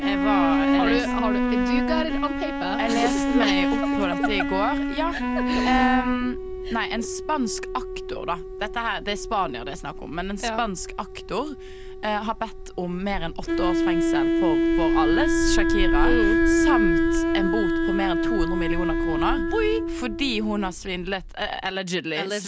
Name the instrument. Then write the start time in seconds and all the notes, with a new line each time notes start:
viola
0.00 C#4
1.04 B3
2.08 C#4
5.18 B3
6.21 F#4
13.46 E4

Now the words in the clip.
Jeg var jeg Har du, lest... har du, do you got it on paper? Jeg leste meg opp på dette i går. Ja. Um, nei, en spansk aktor, da. Dette her, Det er Spania det er snakk om, men en Ja. spansk aktor eh, har bedt om mer enn åtte års fengsel for vår alles Shakira, samt en bot på mer enn 200 millioner kroner. Fordi hun har svindlet, eh, allegedly, Allegedly.